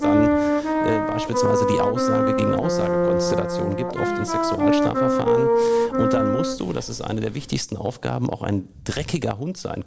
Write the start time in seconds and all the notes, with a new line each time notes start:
0.00 D4
0.63 D#4
1.31 B3
1.93 C4
2.61 F3
3.94 F4
4.26 E4
4.57 D4
4.93 C4
5.23 A#3
5.90 C4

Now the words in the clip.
dann äh, beispielsweise die Aussage gegen Aussagekonstellation gibt, oft mhm. in Sexualstrafverfahren. Und dann musst du, das ist eine der wichtigsten Aufgaben, auch ein dreckiger Hund sein